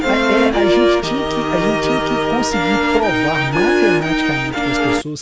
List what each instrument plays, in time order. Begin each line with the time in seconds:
0.00 cello A3, viola C4, violin C5 F5
0.51 cello A#3, viola F4, violin A#4 D5
1.01 cello D#3, viola G4, violin D#5
2.51 cello A#3, viola D4, violin F5
3.02 cello D#4, viola D#4, violin G5
3.52 cello D4, viola F4, violin G#5
4.01 viola D#4, cello D#4, violin G5
4.52 cello A#3, viola D4, violin F5
4.75 violin G#4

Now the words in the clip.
É, a gente tinha que a gente tinha que conseguir provar matematicamente para as pessoas